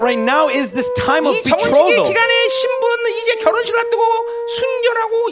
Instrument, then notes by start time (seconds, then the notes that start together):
horn
0.00 C5
0.71 B4
1.49 D5
2.20 C5
2.94 A#4
3.30 A4
3.61 A#4